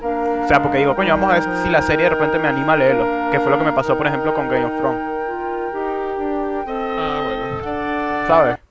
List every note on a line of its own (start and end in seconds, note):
0.00 0.48 A#3
0.00 0.95 D4
0.00 6.66 A#4
0.00 0.94 F5
0.49 0.96 G#3
0.94 1.44 G3
0.94 2.85 D#4
0.94 2.85 G5
1.44 1.89 F3
1.89 2.84 D#3
2.85 3.80 A#3
2.85 3.80 D4
2.85 3.81 F5
3.80 5.73 D#3
3.80 5.23 D#4
3.80 7.61 G5
5.25 5.71 F4
5.71 6.17 D#4
5.71 6.65 G4
6.17 6.64 D4
6.64 7.60 C4
6.64 8.56 A4
6.64 7.62 D#5
7.61 8.56 D4
7.61 8.56 D5
7.61 8.56 F#5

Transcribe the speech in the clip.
O sea, porque digo, coño, vamos a ver si la serie de repente me anima a leerlo. Que fue lo que me pasó, por ejemplo, con Game of Thrones. Ah, bueno. claro. ¿Sabes?